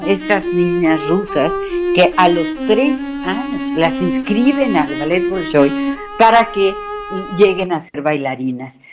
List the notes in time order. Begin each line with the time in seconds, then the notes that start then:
0.01 D4
0.20 D#4
0.42 F4
0.84 G#4
1.27 G4
1.69 F4
2.13 D#4
2.55 C4
2.97 C#4
3.80 C4
4.24 C#4
4.87 D#4
5.12 F4
5.33 D#4
5.54 C#4
5.95 G#4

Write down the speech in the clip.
Estas niñas rusas que a los tres años, las inscriben al ballet Bolshoi para que lleguen a ser bailarinas.